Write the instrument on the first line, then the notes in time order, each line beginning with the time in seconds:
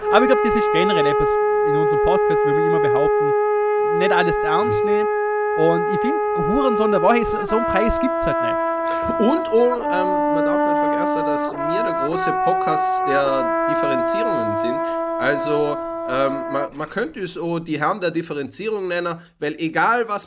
trombone
0.00 G#4
7.47 E4
9.79 D4
11.53 E4
12.12 F#4
13.25 E4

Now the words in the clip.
Aber ich glaube, das ist generell etwas in unserem Podcast, wo wir immer behaupten, nicht alles ernst nehmen. Und ich finde, Hurensohn der Woche, so einen Preis gibt es halt nicht. Und oh, ähm, man darf nicht vergessen, dass wir der große Podcast der Differenzierungen sind. Also ähm, man, man, könnte es auch die Herren der Differenzierung nennen, weil egal was